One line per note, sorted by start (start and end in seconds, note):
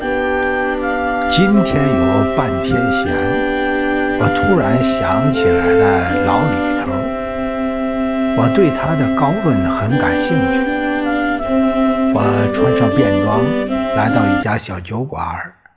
0.00 1.52 B3
0.00 1.52 D4
0.00 5.33 G4
0.00 0.76 G5
0.81 1.53 F5
1.52 3.04 C4
1.52 2.67 E5
2.69 3.05 F5
3.04 4.54 B3
3.04 4.56 D4
3.04 4.19 G5
4.19 4.56 F5
4.54 5.30 C4
4.54 6.08 C4
4.54 5.33 E5
5.33 6.09 A3
5.33 6.10 A4
5.33 6.85 F5
6.08 6.84 B3
6.08 6.84 D4
6.08 14.43 G4
6.84 9.88 C4
6.84 9.90 C4
6.84 9.89 E5
9.89 11.43 B3
9.89 10.28 D4
9.89 11.03 G5
10.28 10.65 C4
10.65 11.41 D4
11.03 11.38 F5
11.38 12.15 C4
11.38 12.14 E5
11.44 12.20 C4
12.15 12.53 B3
12.15 13.69 D5
12.21 12.55 G3
12.54 12.93 A3
12.54 12.91 C4
12.91 13.31 B3
12.91 13.29 D4
13.31 13.69 G3
13.31 13.66 B3
13.66 14.04 C4
13.66 14.43 C4
13.66 14.06 E5
14.06 14.43 D4
14.06 14.43 F5